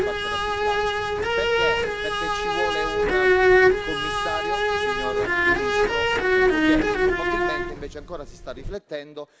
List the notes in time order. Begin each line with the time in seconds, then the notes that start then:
0.00 G#4
1.23 A#4
1.83 G#4
3.09 F#4
3.70 G#4
5.25 F4
5.55 G#4
5.87 A#4
6.19 F#4
6.49 D#4
6.81 G#4
6.95 F#4
7.09 F4